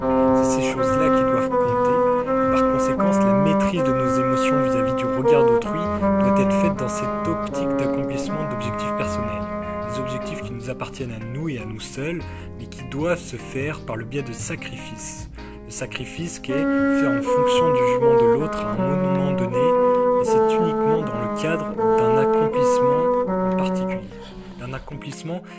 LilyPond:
\new Staff \with { instrumentName = "bassoon" } { \time 4/4 \tempo 4 = 80 c4 c'4 b4 c'4 | g4 c'2 ais8 gis8 | g4 gis4 cis4 gis4~ | gis2 cis2~ |
cis1~ | cis2 cis'4 b4 | ais8 gis8 fis4 b4 a4 | gis4 a4 b4 fis4 | }